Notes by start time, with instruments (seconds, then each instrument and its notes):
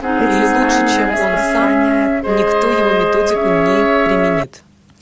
0.00 bassoon C4, clarinet D#4, oboe G#4, flute F#5
1.11 bassoon C#4, clarinet C#4, flute E5
2.22 bassoon G#3, clarinet G#4, oboe C5, flute D#5
3.32 bassoon C#4, oboe C#5, flute E5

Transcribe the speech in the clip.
эти Или лучше, чем он сам, никто его методику не применит.